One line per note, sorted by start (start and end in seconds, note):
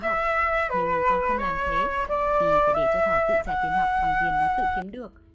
0.02 0.69 E5
0.69 1.38 B4
1.38 2.07 C#5
2.08 2.73 D5
2.73 3.42 E5
3.45 4.82 F#5